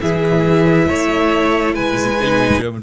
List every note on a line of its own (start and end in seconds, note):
0.00 0.89 E3
0.00 2.17 E4
0.00 0.88 G#4
0.00 1.74 E5
0.88 1.74 A3
0.88 1.74 C#5
1.74 2.61 G#3
1.74 2.61 B4
1.74 2.61 G#5
2.19 2.62 D#4